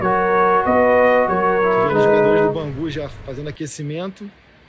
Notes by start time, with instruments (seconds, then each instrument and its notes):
0.00 tuba F#3, trombone F#4, horn A#4, trumpet C#5
0.65 tuba B3, horn B4, trumpet D#5
1.27 tuba F#3, horn A#4, trumpet C#5
1.62 trombone E4
1.88 tuba G#3, trombone D#4, horn G#4, trumpet B4